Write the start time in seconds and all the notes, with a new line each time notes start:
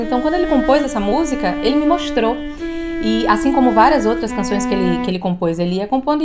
0.01 D#4
0.86 D4
2.59 E4
4.27 B3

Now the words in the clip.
Então, quando ele compôs essa música, ele me mostrou. E assim como várias outras canções que ele, que ele compôs, ele ia compondo e